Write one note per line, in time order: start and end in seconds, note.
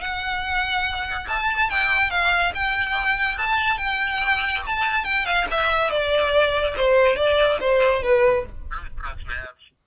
0.00 1.27 F#5
1.28 1.70 A5
1.70 2.10 G5
2.10 2.52 F5
2.54 3.37 G5
3.37 3.77 A5
3.77 4.62 G5
4.66 5.04 A5
5.04 5.25 G5
5.25 5.46 F5
5.50 5.90 E5
5.90 6.75 D5
6.76 7.16 C5
7.16 7.58 D5
7.60 8.02 C5
8.03 8.45 B4